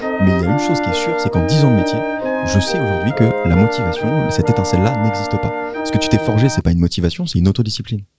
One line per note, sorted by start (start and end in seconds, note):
0.00 0.45 C4
0.00 0.44 D#4
0.00 0.22 A4
0.00 0.42 D#5
0.24 0.46 G4
0.42 1.31 D4
0.42 0.88 D4
0.42 0.88 F4
0.42 1.30 F5
0.88 1.32 A#3
0.88 2.17 A#4
1.31 3.51 D#4
1.31 1.76 D#4
1.31 2.22 G5
1.76 2.20 D4
2.17 2.66 C4
2.17 2.61 C5
2.17 2.67 G#5
2.64 3.11 A#3
2.64 3.08 G4
2.64 3.10 G5
3.10 3.53 G#3
3.10 3.52 C5
3.10 3.95 F5
3.52 3.97 A#3
3.52 3.98 D4
3.52 6.61 A#4
3.95 4.40 D#3
3.95 4.41 D#4
3.95 4.39 G5
4.40 5.72 A#3
4.40 5.74 D4
4.40 5.73 F5
5.73 6.61 D#4
5.73 6.17 D#4
5.73 6.61 G5
6.17 6.61 D#3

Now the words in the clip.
Mais il y a une chose qui est sûre, c'est qu'en 10 ans de métier, je sais aujourd'hui que la motivation, cette étincelle-là, n'existe pas. Ce que tu t'es forgé, c'est pas une motivation, c'est une autodiscipline.